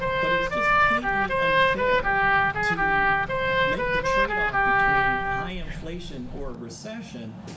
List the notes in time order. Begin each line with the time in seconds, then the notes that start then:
0.00 C5
0.50 D5
1.02 G4
1.29 C5
1.77 B4
2.03 G4
2.54 G#4
2.76 G4
3.28 C5
3.77 B4
4.02 C5
4.28 G#4
4.52 G4